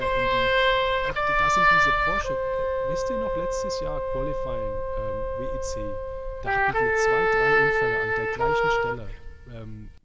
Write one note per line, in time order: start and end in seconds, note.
0.00 1.12 C5
1.15 2.24 D5
2.24 6.44 C5
6.44 6.72 G4
6.73 8.39 A4
8.39 8.95 A#4